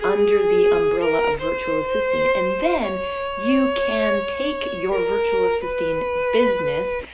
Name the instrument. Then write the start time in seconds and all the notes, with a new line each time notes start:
violin
0.00 G#4
1.01 A#4
1.39 C5
2.81 C#5
4.91 A#4
5.61 B4